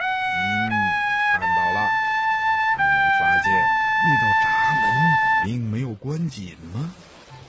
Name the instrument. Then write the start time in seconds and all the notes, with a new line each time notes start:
trumpet
0.00 F#5
0.69 G#5
1.41 A5
2.77 G5
3.43 A5